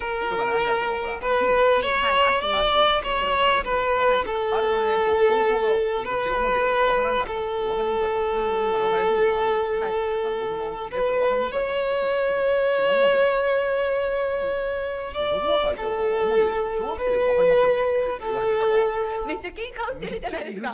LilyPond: \new Staff \with { instrumentName = "violin" } { \time 4/4 \tempo 4 = 99 ais'2 b'4 cis''4 | d''4 cis''4 b'4 a'4~ | a'2 b'2 | a'1~ |
a'2 b'4 cis''4~ | cis''1~ | cis''4 d''4 a'2 | b'2 a'2 | }